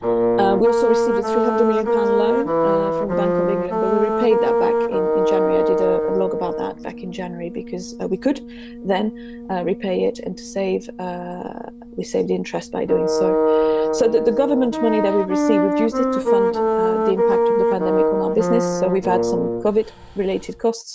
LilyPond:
\new Staff \with { instrumentName = "bassoon" } { \time 4/4 \tempo 4 = 98 ais,4 ais4 a4 ais4 | e4 f4 a4 ais4 | dis2. ais4~ | ais1~ |
ais1~ | ais4 dis2. | dis'4 d'4 c'8 ais8 a4 | ais4 dis4 f4 ais,4 | }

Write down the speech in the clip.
uh, we also received a 300 million pound loan uh, from the Bank of England, but we repaid that back in, in January. I did a, a blog about that back in January because uh, we could then uh, repay it and to save, uh, we saved interest by doing so. So the, the, government money that we've received, we've used it to fund uh, the impact of the pandemic on our business. So we've had some COVID related costs.